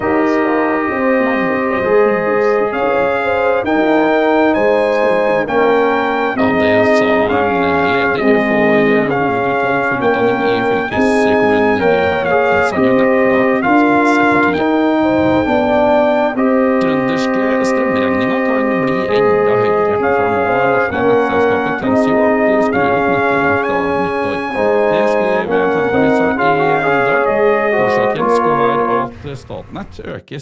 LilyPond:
<<
  \new Staff \with { instrumentName = "trumpet" } { \time 4/4 \tempo 4 = 66 dis''2. f''4 | g''4 gis''4 g''4 dis''4 | f''4 dis''4 f''4 g''4 | gis''4 g''8 f''8 dis''4 f''4 |
g''2 dis''2~ | dis''2 f''4 fis''4 | dis''4 f''4 gis''2 | fis''4 f''4 dis''4 cis''4 | }
  \new Staff \with { instrumentName = "horn" } { \time 4/4 ais'4 c''2 cis''8 c''8 | ais'4 c''4 ais'4 gis'4~ | gis'2. ais'4 | gis'4 cis''4 c''4 ais'4~ |
ais'8 c''8 d''4 c''2~ | c''2 cis''8 c''8 ais'4 | gis'2. c''4 | ais'4 gis'8 cis''4 c''8 ais'4 | }
  \new Staff \with { instrumentName = "trombone" } { \time 4/4 g'2 gis'2 | dis'2 cis'4 dis'4 | cis'4 gis4 cis'2 | dis'4 ais'8 gis'8 g'4 f'4 |
dis'4 d'4 g'2~ | g'4 gis'2 cis'4 | dis'4 cis'2 dis'4 | cis'8 dis'8 f'16 fis'16 gis'4 fis'8 f'4 | }
  \new Staff \with { instrumentName = "tuba" } { \time 4/4 dis'4 c'4 gis4 cis'4 | dis'4 gis4 ais4 c'4 | cis'4 c'4 cis'4 ais4 | c'4 ais4 c'4 d'4 |
dis'4 b4 c'2~ | c'4 gis4 cis'4 ais4 | c'4 cis'2 gis4 | ais8 c'8 cis'4 gis4 ais4 | }
>>